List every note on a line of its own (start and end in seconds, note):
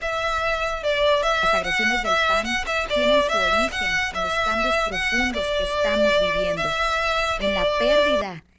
0.01 0.83 E5
0.83 1.22 D5
1.22 1.63 E5
1.63 2.04 F#5
2.04 2.44 E5
2.44 2.65 F#5
2.66 2.87 E5
2.89 3.29 D5
3.29 3.70 E5
3.71 4.12 F#5
4.14 4.91 E5
4.91 5.32 F#5
5.33 6.56 D5
6.56 7.38 E5
7.41 8.22 D5